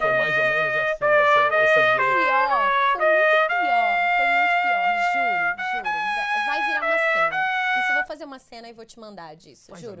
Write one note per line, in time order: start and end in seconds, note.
0.00 0.98 D#5
1.01 1.50 D5
1.50 1.98 D#5
1.98 2.47 C5
2.49 2.98 C#5
2.99 3.48 D#5
3.48 5.57 F5
5.57 5.82 F#5
5.84 6.81 G#5
6.81 7.30 E5
7.31 8.05 F#5